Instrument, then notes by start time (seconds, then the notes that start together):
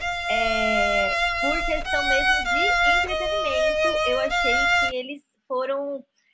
violin
0.00 F5
1.84 F#5
2.45 F5
3.08 D#5
4.30 F5